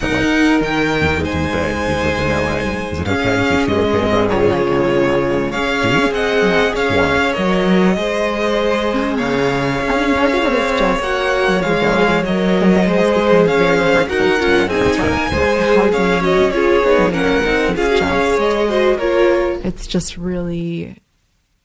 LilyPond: <<
  \new Staff \with { instrumentName = "violin" } { \time 4/4 \tempo 4 = 98 fis''4 g''4 gis''2~ | gis''4 f''4 dis''4 cis''4~ | cis''4 f''4 fis''4 f''4 | dis''2. f''4~ |
f''2 fis''4 f''4 | dis''2 f''4 fis''4 | gis''2 f''8 dis''8 cis''4 | fis''4 f''4 dis''4 cis''4 | }
  \new Staff \with { instrumentName = "violin" } { \time 4/4 ais'2 c''2~ | c''4 gis'2.~ | gis'4 cis''4 dis''4 cis''4~ | cis''4 c''2 cis''4~ |
cis''1~ | cis''4 c''4 cis''8 c''8 ais'4 | gis'8 ais'8 c''4 cis''4 gis'4 | ais'4 gis'8 cis''4 c''8 ais'4 | }
  \new Staff \with { instrumentName = "viola" } { \time 4/4 dis'1~ | dis'4 cis'4. c'8 f'4~ | f'4 gis'2. | ais'4 gis'2.~ |
gis'2 fis'4 gis'4 | ais'4 gis'2 fis'8 f'8 | dis'4 gis'4. fis'8 f'8 dis'8 | cis'8 dis'8 f'16 fis'16 gis'4 fis'8 f'4 | }
  \new Staff \with { instrumentName = "cello" } { \time 4/4 dis'4 dis4 gis2~ | gis4 cis'4 gis4 cis4~ | cis4 cis'4 c'4 cis'4 | fis4 gis2 cis4 |
cis'4 c'4 ais4 gis4 | fis4 gis4 cis'4 dis'8 cis'8 | c'8 ais8 gis4 cis'4. b8 | ais8 c'8 cis'4 gis4 ais4 | }
>>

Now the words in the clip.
But like, you've lived in the Bay, you've lived in L.A. Yeah. Is it okay? Do you feel okay about L.A.? I like LA a lot better. Do you? Much. Why? I mean, part of it is just livability. The Bay has become a very hard place to live. That's like right, yeah. housing there is just it's just really